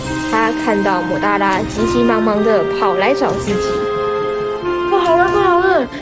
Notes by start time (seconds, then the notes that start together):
0.03 D#4
1.75 F4
2.33 G4
3.46 G#4
4.62 F4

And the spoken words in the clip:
他看到抹大拉急急忙忙地跑来找自己。不好了，不好了！